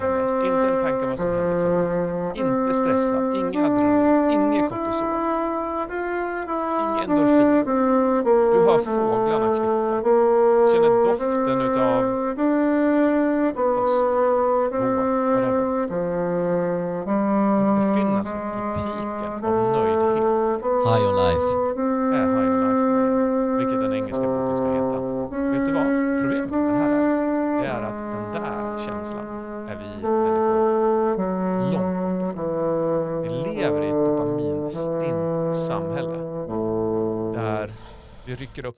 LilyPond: \new Staff \with { instrumentName = "bassoon" } { \time 4/4 \tempo 4 = 51 c'4 f4 c'4 d'4 | e'4 f'8 e'8 d'8 c'8 ais8 a8~ | a8 ais4 c'4 d'4 b8~ | b8 c'4 f4 g4 gis8~ |
gis8 a4 b4 c'4.~ | c'8 c4 cis'4 d'4 gis8~ | gis4. a4 fis4 e8~ | e8 d4 e4. a,4 | }